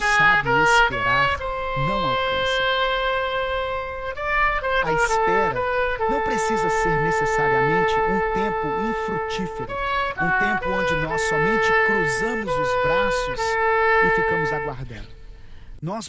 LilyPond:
\new Staff \with { instrumentName = "oboe" } { \time 4/4 \tempo 4 = 130 gis'4 ais'4 cis''4 c''4~ | c''1~ | c''4 d''4 c''8 ais'8 a'4 | b'4 a'2.~ |
a'1~ | a'4 cis''4 fis'4 b'4 | a'2. b'4~ | b'4 a'2. | }